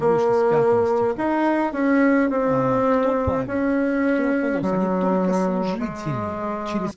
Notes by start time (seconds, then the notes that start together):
0.00 A#3
1.17 D#4
1.73 C#4
2.30 C4
3.47 C#4
4.62 F#3
5.79 G#3